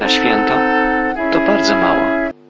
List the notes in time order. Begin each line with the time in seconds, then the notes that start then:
0.00 C4 D#4 A4 F#5
1.14 C#4 E4 G#4 E5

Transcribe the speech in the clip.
na święto, to bardzo mało.